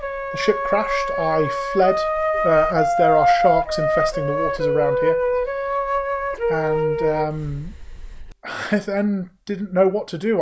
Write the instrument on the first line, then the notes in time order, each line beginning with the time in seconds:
flute
0.00 C#5
1.81 D#5
2.74 F5
3.65 D#5
4.12 C#5
4.58 B4
5.45 C#5
6.38 A#4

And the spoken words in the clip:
The ship crashed. I fled uh, as there are sharks infesting the waters around here. And um, I then didn't know what to do.